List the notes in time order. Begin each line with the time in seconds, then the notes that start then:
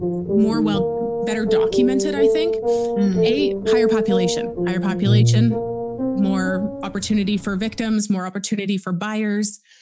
0.00 F3
0.28 G3
0.49 D#3
0.73 A#3
1.46 A3
1.71 G3
2.15 A3
2.62 A#3
3.15 A3
3.36 G3
3.64 A3
4.08 A#3
4.56 F3
5.04 A#2
5.50 A#3
5.98 C4
6.44 C#4